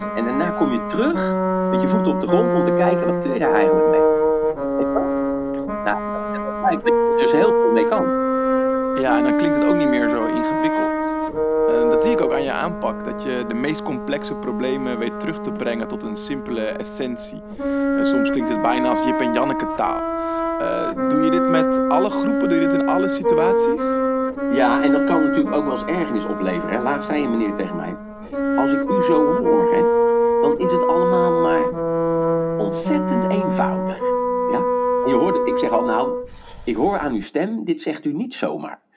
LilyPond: \new Staff \with { instrumentName = "bassoon" } { \time 4/4 \tempo 4 = 53 gis4 fis4 f4 dis4 | cis4 gis4 ais4 c'4 | d'4 dis'4 dis4 gis4~ | gis2.~ gis8 cis'8~ |
cis'16 dis'4~ dis'16 e'4 c'4 cis'8~ | cis'8 ais8 c'8 cis'4 gis4.~ | gis4 cis'8 b8 ais4 b4 | e4 fis4 b2 | }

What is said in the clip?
En daarna kom je terug met je voeten op de grond om te kijken, wat kun je daar eigenlijk mee? Weet je wat? Nou, dat blijkt dat je er dus heel veel mee kan. Ja, en dan klinkt het ook niet meer zo ingewikkeld. Uh, dat zie ik ook aan je aanpak, dat je de meest complexe problemen weet terug te brengen tot een simpele essentie. Uh, soms klinkt het bijna als Jip en Janneke taal. Uh, doe je dit met alle groepen? Doe je dit in alle situaties? Ja, en dat kan natuurlijk ook wel eens ergernis opleveren. Laat zei een meneer tegen mij: Als ik u zo hoor, hè, dan is het allemaal maar ontzettend eenvoudig. Ja? En je hoort, ik zeg al, nou, ik hoor aan uw stem, dit zegt u niet zomaar.